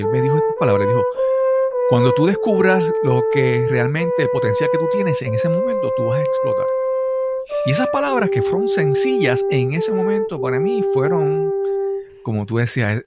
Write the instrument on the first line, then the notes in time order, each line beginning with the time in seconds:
horn
0.00 A4
0.57 B4
1.14 C5
1.71 B4
2.29 A4
3.95 B4
5.24 C5
7.49 D5
8.06 G4
9.74 A4
10.35 G4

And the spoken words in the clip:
él me dijo estas palabras, dijo, cuando tú descubras lo que realmente, el potencial que tú tienes, en ese momento tú vas a explotar. Y esas palabras que fueron sencillas en ese momento para mí fueron como tú decías, e-,